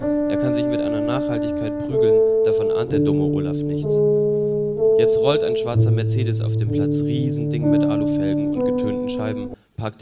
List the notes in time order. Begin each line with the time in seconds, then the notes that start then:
0.00 D4
1.90 A3
2.90 D3
3.82 G#3
4.76 A3
5.73 A2
6.67 D3
7.61 D4
8.55 B3